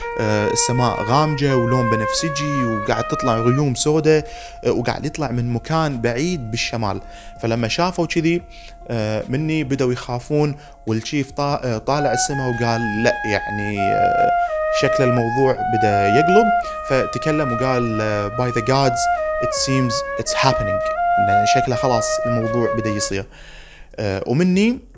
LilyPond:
\new Staff \with { instrumentName = "flute" } { \time 4/4 \tempo 4 = 83 ais'2 c''4 cis''4 | dis''4 f''2.~ | f''1~ | f''1~ |
f''8 fis''8 gis''2 f''4 | dis''4 gis''8 fis''8 f''4 dis''4~ | dis''2 f''8 dis''8 cis''4 | dis''4 f''4 dis''4 cis''4 | }